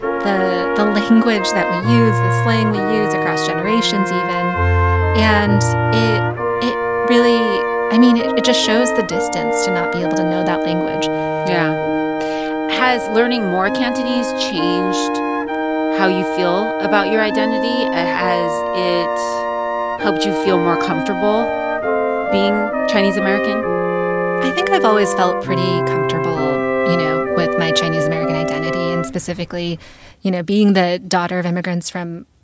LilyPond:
<<
  \new Staff \with { instrumentName = "trumpet" } { \time 4/4 \tempo 4 = 66 ais'4. c''8 cis''4 dis''4 | c''2 ais'4 d''4~ | d''4 dis''4 f''4 g''4~ | g''2. gis''4~ |
gis''4 g''2 a''4 | ais''2 g''2 | f''4 dis''4 d''2 | c''4 e''4 d''4 e''4 | }
  \new Staff \with { instrumentName = "horn" } { \time 4/4 f'2 ais'2~ | ais'4 a'4 f'4 ais'4~ | ais'4. a'8 ais'2~ | ais'2. c''4 |
ais'2. c''4 | d''2 ais'4 dis''4~ | dis''8 d''4 c''4. b'4 | g'4 c''4 d''4. c''8 | }
  \new Staff \with { instrumentName = "trombone" } { \time 4/4 cis'4. dis'8 f'4 fis'4 | f'4. dis'8 d'4 f'4~ | f'4 dis'4 d'4 dis'4~ | dis'1 |
f'4 dis'2. | f'2 dis'8 f'8 dis'8 d'8 | c'8 d'8 dis'8 g'8 gis'4 g'8 f'8 | e'4 g'2. | }
  \new Staff \with { instrumentName = "tuba" } { \time 4/4 ais2 ais,4 dis4 | f4 f,4 ais,4 ais4~ | ais4 c'4 ais4 dis'4 | dis4 dis'4 cis'4 c'4 |
d'4 dis'4. d'8 c'4 | ais2 dis'8 d'8 c'8 ais8 | a8 b8 c'4 f4 g4 | c4 c'4 b4 c'4 | }
>>